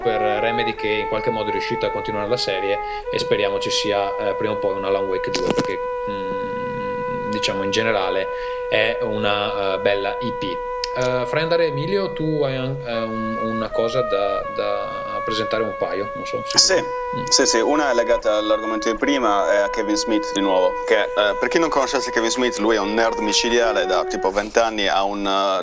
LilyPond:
\new Staff \with { instrumentName = "flute" } { \time 4/4 \tempo 4 = 79 fis'8 gis'8 a'2 gis'4 | b'1~ | b'1~ | b'1~ |
b'4 cis''4 dis''4 cis''4~ | cis''2 b'2 | cis''4 b'2.~ | b'2 ais'4 fis'4 | }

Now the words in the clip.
per Remedy che in qualche modo è riuscita a continuare la serie e speriamo ci sia eh, prima o poi un Alan Wake 2 perché mh, mm, diciamo in generale è una uh, bella IP. Uh, eh, andare Emilio, tu hai un, un, una cosa da, da, presentare un paio, non so. Sì, mm. sì, sì, una è legata all'argomento di prima e a Kevin Smith di nuovo, che uh, per chi non conoscesse Kevin Smith, lui è un nerd micidiale da tipo 20 anni, ha un uh,